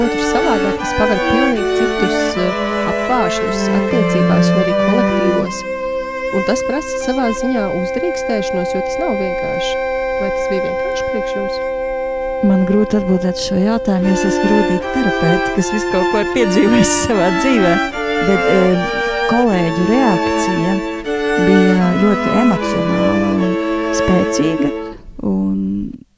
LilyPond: <<
  \new Staff \with { instrumentName = "violin" } { \time 4/4 \tempo 4 = 77 fis''4 g''4 fis''4 e''4~ | e''4 d''2 c''4~ | c''4 g''16 c''16 g''2~ g''8~ | g''1~ |
g''2 a''4 g''4 | a''4 ais''4 a''8 g''8 f''4 | g''4 a''2 fis''4 | e''4 d''4 cis''2 | }
  \new Staff \with { instrumentName = "violin" } { \time 4/4 a'4 b'8 cis''8 d''2 | c''2 b'4 c''4~ | c''1~ | c''1~ |
c''1~ | c''4 d''4 e''4 d''4~ | d''4 cis''2 a'4 | b'2 a'2 | }
  \new Staff \with { instrumentName = "viola" } { \time 4/4 d'4. e'8 fis'8 d'8 b'4 | a'2 g'8 f'8 e'4~ | e'1~ | e'1~ |
e'2 f'4 g'4 | f'2 e'4 a'4 | ais'4 e'2 d'4 | b4 e'2. | }
  \new Staff \with { instrumentName = "cello" } { \time 4/4 d'8 cis'8 b4 a4 gis4 | a8 g8 f4 g4 c'4~ | c'1~ | c'1~ |
c'2 d'4 e'4 | f'4 d'4 cis'4 d'8 c'8 | ais4 a2 d'4 | gis2 a2 | }
>>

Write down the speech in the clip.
otru savādāk, tas paver pilnīgi citus uh, apvāršņus attiecībās un arī kolektīvos. Un tas prasa savā ziņā uzdrīkstēšanos, jo tas nav vienkārši. Vai tas bija vienkārši priekš jums? Man grūti atbildēt šo jautājumu, jo es esmu rūtīta terapeite, kas visu kaut ko ir piedzīvojis savā dzīvē. Bet um, kolēģu reakcija bija ļoti emocionāla un spēcīga. Un